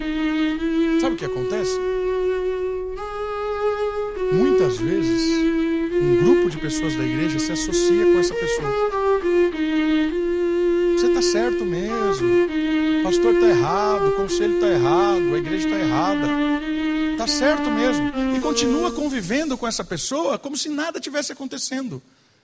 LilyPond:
\new Staff \with { instrumentName = "viola" } { \time 4/4 \tempo 4 = 101 dis'4 e'4 fis'2~ | fis'4 gis'2 fis'4 | e'2 f'4 dis'4~ | dis'4 f'4 ais'8 gis'8 g'8 f'8 |
dis'4 f'2. | g'8 f'8 dis'4 f'4 g'4 | f'2 dis'4 d'4 | dis'4 d'4. c'8 ais4 | }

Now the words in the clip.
Sabe o que acontece? Muitas vezes, um grupo de pessoas da igreja se associa com essa pessoa. Você está certo mesmo. Pastor está errado, o conselho está errado, a igreja está errada. Está certo mesmo. E continua convivendo com essa pessoa como se nada tivesse acontecendo.